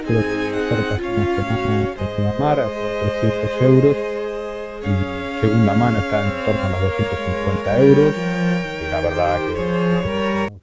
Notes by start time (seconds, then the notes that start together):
0.00 C4 D#4 G#4 G#5
0.52 F#5
0.96 C#4 F4 C#5
1.02 F5
1.47 F#4
1.95 G#3 G#4 C5 D#5
4.81 C#4 C#5 F5
6.23 C4
6.69 A#3 A#4
7.17 G#3
7.64 G3 G5
8.15 F3
8.63 D#3
9.07 G4 C5
9.54 F3 G#4 C#5
10.03 G3 A#4